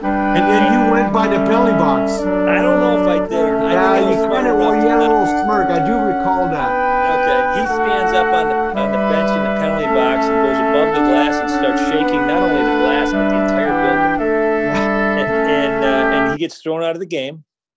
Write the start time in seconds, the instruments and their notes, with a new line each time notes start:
0.00 bassoon G3, clarinet D4, oboe B4, flute G5
1.10 clarinet C#4, oboe A4, flute E5
2.17 clarinet D4, flute D5
2.23 bassoon F#3
3.28 bassoon A3, clarinet C#4, flute E5
4.36 bassoon D4, clarinet D4, flute F#5
5.45 bassoon C#4
6.55 bassoon B3, oboe B4, flute G5
7.63 bassoon A3, oboe F#4, flute F#5
8.72 bassoon G3, oboe B4, flute E5
9.81 bassoon A3, clarinet C#4, oboe A4
10.91 bassoon D4, clarinet D4, flute F#5
11.48 bassoon C#4
11.98 bassoon B3, oboe B4
12.53 bassoon A3
13.11 bassoon G3, flute E5
13.63 bassoon E3, oboe G4, flute F#5
13.92 flute G5
14.18 bassoon A3, oboe A4, flute E5
14.71 bassoon G3
15.27 bassoon A3, clarinet C#4
15.82 oboe G4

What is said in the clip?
And then and, you went by the penalty box. I don't know if I did or not. Yeah, you kind of wore you had a little smirk. I do recall that. Okay, he stands up on the on the bench in the penalty box and goes above the glass and starts shaking not only the glass but the entire building. Yeah, and and, uh, and he gets thrown out of the game.